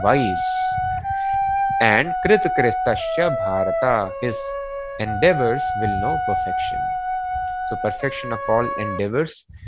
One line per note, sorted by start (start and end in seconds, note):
0.00 1.00 F#5
1.02 2.02 G5
2.03 2.98 F#5
2.98 3.98 E5
4.00 5.00 C#5
5.00 8.00 F#5
8.00 8.99 C#5